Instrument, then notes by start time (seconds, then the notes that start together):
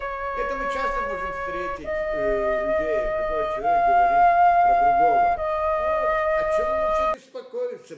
flute
0.00 C#5
1.83 D#5
3.60 F5
5.36 D#5